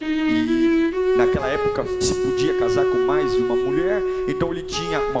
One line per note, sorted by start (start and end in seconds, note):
0.01 0.47 D#4
0.47 0.92 E4
0.92 1.38 F#4
1.39 1.84 G#4
1.84 4.72 F#4
4.72 5.18 G#4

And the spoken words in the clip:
e naquela época se podia casar com mais de uma mulher, então ele tinha uma